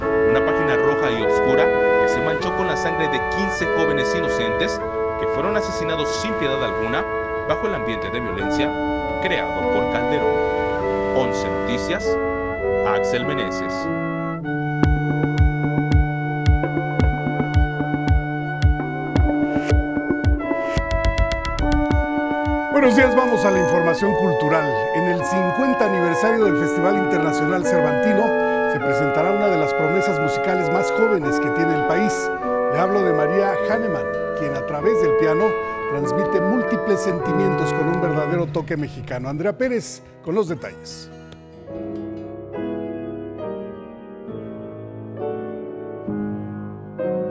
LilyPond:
<<
  \new Staff \with { instrumentName = "trumpet" } { \time 4/4 \tempo 4 = 50 a'4 b'4 d''2 | cis''2. fis''4~ | fis''4 e''2. | fis''1~ |
fis''4 e''4 fis''4 gis''4 | a''4 gis''4 fis''4 gis''4 | f''2 fis''4 d''4~ | d''4 cis''4 d''4 b'4 | }
  \new Staff \with { instrumentName = "horn" } { \time 4/4 e'2 a'4 b'4 | a'1 | b'2 a'2~ | a'1~ |
a'2. b'4 | cis''4. b'8 a'4 d''4 | cis''4. b'8 a'4 b'4~ | b'4 a'2. | }
  \new Staff \with { instrumentName = "trombone" } { \time 4/4 cis'4 b4 fis'4 e'4~ | e'2. d'4~ | d'2 cis'8 b8 cis'4 | d'1~ |
d'4 e'4 d'2 | fis'4 f'4 fis'4 b'8 a'8 | gis'2 fis'2 | e'2 d'8 e'8 fis'4 | }
  \new Staff \with { instrumentName = "tuba" } { \time 4/4 a4 gis4 fis4 gis4 | a2. d'8 cis'8 | b8 a8 g4 a8 g8 fis8 e8 | d1 |
d'4 cis'4 d'4 b4 | a4 cis'4 d'4 b4 | cis'2 d'8 cis'8 b8 a8 | gis4 a4 fis4 d4 | }
>>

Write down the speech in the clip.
Una página roja y oscura que se manchó con la sangre de 15 jóvenes inocentes que fueron asesinados sin piedad alguna bajo el ambiente de violencia creado por Calderón. 11 Noticias, Axel Meneses. Buenos días, vamos a la información cultural. En el 50 aniversario del Festival Internacional Cervantino se presentará una de las promesas musicales más jóvenes que tiene el país. Le hablo de María Hahnemann, quien a través del piano transmite múltiples sentimientos con un verdadero toque mexicano. Andrea Pérez con los detalles.